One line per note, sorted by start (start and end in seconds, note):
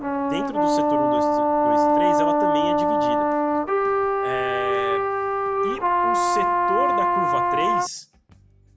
0.00 0.52 C#4
0.52 3.67 D4
3.67 5.78 G4
5.81 7.87 F4